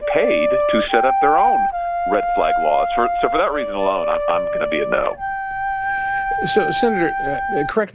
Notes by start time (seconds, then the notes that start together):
0.00 D5
0.86 G5
1.71 F5
3.46 D5
5.15 G5